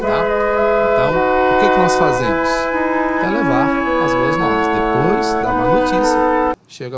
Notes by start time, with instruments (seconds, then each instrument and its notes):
0.00 bassoon G#3, clarinet G#4, oboe B4, flute E5
0.28 flute D#5
0.55 flute E5
1.09 bassoon D#4, clarinet F#4, flute F#5
2.19 bassoon E4, clarinet E4, flute G#5
2.72 bassoon D#4
3.28 bassoon C#4, oboe C#5
3.83 bassoon B3
4.37 bassoon A3, flute F#5
5.43 bassoon B3, clarinet D#4, oboe B4
6.01 oboe A4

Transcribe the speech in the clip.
tá? Então, o que, que nós fazemos? É levar as boas novas. Depois da má notícia, chega